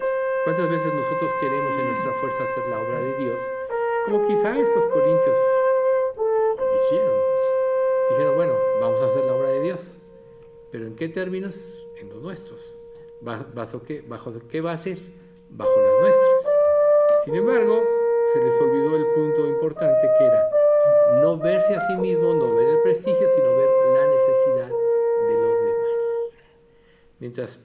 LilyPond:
\new Staff \with { instrumentName = "horn" } { \time 4/4 \tempo 4 = 73 c''1~ | c''8 ais'8 gis'8 ais'8 c''4. a'8 | c''1 | ais'1~ |
ais'2. c''4 | d''4 ais'2. | dis''4 d''4 dis''8 f''16 ais'4~ ais'16 | c''2 ais'2 | }